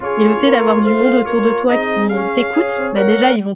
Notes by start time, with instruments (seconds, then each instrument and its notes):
0.00 tuba C#4, trombone F4, horn G#4, trumpet C#5
0.42 tuba A#3, horn A#4
0.82 tuba A3, horn C5, trumpet F5
1.25 tuba A#3, horn A#4, trumpet C#5
1.68 tuba C4, trombone D#4, horn G#4, trumpet D#5
2.08 tuba C#4, trombone C#4, trumpet F5
2.53 trombone G#4, horn C#5
2.77 tuba C4
2.95 tuba A#3, trombone A#4, trumpet F#5